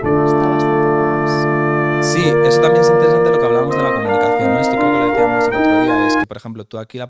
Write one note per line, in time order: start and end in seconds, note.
0.00 2.22 D3
0.00 2.20 A3
0.00 4.04 F4
0.00 3.70 D5
2.21 3.67 A#3
2.21 4.40 A#3
3.67 4.03 C4
3.67 4.06 D#5
4.03 4.39 D4
4.03 6.23 A#4
4.03 5.51 F5
4.40 4.76 C4
4.40 4.76 D#4
4.76 5.13 D4
4.76 5.13 F4
5.15 5.53 A#3
5.15 5.52 D4
5.51 5.87 D#4
5.51 6.24 D#4
5.51 5.87 G5
5.87 6.24 F4
5.87 6.24 G#5